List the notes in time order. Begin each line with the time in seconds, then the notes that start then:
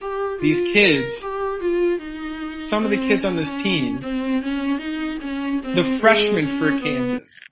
0.01 G4
0.39 F4
0.80 A#4
1.21 G4
1.60 F4
1.99 D#4
2.80 C4
3.20 C#4
4.02 C4
4.42 C#4
4.78 D#4
5.21 C#4
5.63 C4
5.99 G#3
6.41 C#4
6.80 B3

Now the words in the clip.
These kids, some of the kids on this team, the freshman for Kansas,